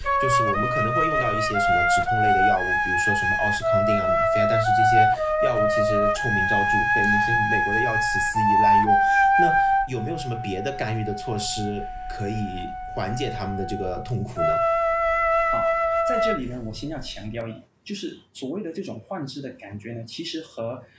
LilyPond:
\new Staff \with { instrumentName = "flute" } { \time 4/4 \tempo 4 = 117 cis''4 dis''2 f''4 | fis''4 gis''2 e''4~ | e''4 fis''4 dis''2 | gis''1~ |
gis''16 a''4 g''2 fis''8.~ | fis''1~ | fis''1 | e''1 | }